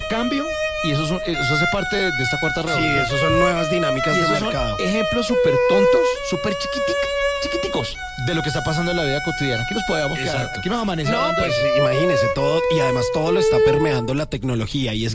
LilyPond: \new Staff \with { instrumentName = "violin" } { \time 4/4 \tempo 4 = 136 dis''2. f''4 | fis''2 f''4 cis''4 | dis''4 e''4 dis''2 | b'2 cis''2~ |
cis''2 fis''2~ | fis''1~ | fis''4 e''4 d''4 cis''4 | b'2 a'2 | }